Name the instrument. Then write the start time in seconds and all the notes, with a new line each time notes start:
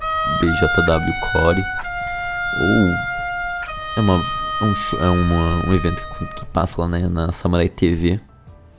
oboe
0.00 D#5
0.45 F5
0.90 F#5
1.83 F5
3.67 D#5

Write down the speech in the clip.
BJW Core. Ou é, uma, é, um, é uma, um evento que, que passa lá né, na Samurai TV.